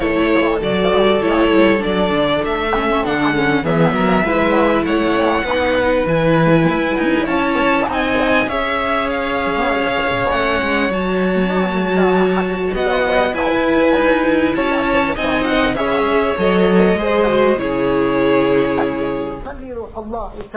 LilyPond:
<<
  \new Staff \with { instrumentName = "violin" } { \time 4/4 \tempo 4 = 99 cis''4 d''4 cis''4 d''4 | e''4 fis''4 e''2 | fis''2 gis''2 | a''4 gis''4 e''4 f''4~ |
f''4 fis''4 a''2~ | a''4 fis''4 gis''2 | a''4 gis''8 fis''8 e''4 dis''4~ | dis''4 cis''2. | }
  \new Staff \with { instrumentName = "violin" } { \time 4/4 a'1~ | a'2 gis'8 ais'8 b'4 | cis''4 b'2. | cis''4 dis''4 cis''2~ |
cis''1~ | cis''4 dis''4 b'2 | cis''4 dis''4 cis''2 | c''4 gis'2. | }
  \new Staff \with { instrumentName = "viola" } { \time 4/4 e'4 fis'4 e'4 d'4~ | d'8 cis'8 d'8 cis'8 b4 e'4~ | e'4 dis'4 e'2~ | e'4 dis'4 gis'2~ |
gis'4 cis'4 fis'2~ | fis'2 e'2~ | e'4 dis'4 gis'4 a'4 | gis'8 fis'8 e'2. | }
  \new Staff \with { instrumentName = "cello" } { \time 4/4 a4 fis8 g8 a8 g8 fis8 d8 | a4 d4 e8 fis8 gis4 | a4 b4 e4 e'8 dis'8 | cis'4 c'4 cis'2~ |
cis'4 a8 gis8 fis2~ | fis4 b4 e'4 dis'4 | cis'4 c'4 cis'4 fis4 | gis4 cis2. | }
>>